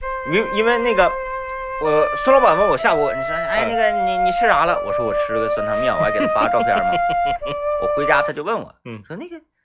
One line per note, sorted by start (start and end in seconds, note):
0.01 1.84 C5
1.84 2.77 D5
2.77 3.69 E5
3.70 4.62 F5
4.65 5.55 D5
5.55 6.45 D#5
6.45 7.37 F5
7.41 8.29 D5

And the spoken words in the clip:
因因为那个我孙老板问我下午，你说哎嗯那个你你吃啥了？我说我吃了个酸汤面，我还给他发照片嘛。我回家他就问我，嗯说那个